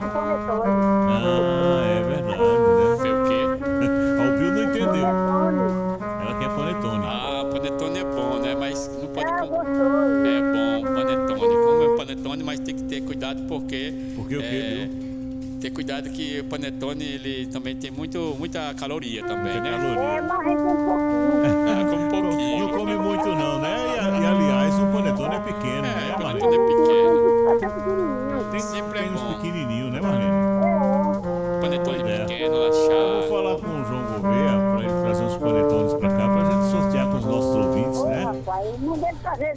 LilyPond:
\new Staff \with { instrumentName = "bassoon" } { \time 4/4 \tempo 4 = 50 gis8 g8 f4 ais8 c'8 cis'4 | fis4 gis4 cis2 | cis'4 c'8 ais8 c'2~ | c'1 |
f'4 d'2 dis'4 | g4 gis4 ais4 gis4~ | gis4 g4 f4 dis4 | gis8 g8 f8 d8 g4 c4 | }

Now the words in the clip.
chuponetone. Ah, é verdade, né? Foi o quê? Ó, o Bill não entendeu. Panetone. Ela quer panetone. Ah, panetone é bom, né? Mas não pode... É com- gostoso. É bom, panetone. Como panetone, mas tem que ter cuidado porque. Porque o quê, é, viu? Ter cuidado que o panetone ele também tem muito, muita caloria também, Muita né? caloria. É, mas a gente tem um pouquinho. Ah, como um pouquinho. Não come muito não, né? E, a- e, aliás, um panetone é pequeno, É, né, panetone Marlene? é pequeno. Tem. Tem, sempre tem é uns bom. pequenininhos, né, Marlene? É, é. Panetone ideia. pequeno, lanchar. Eu vou falar com o João Gouveia para ele trazer uns panetones para cá pra gente sortear com os nossos ouvintes, Ô, né? rapaz, não deve fazer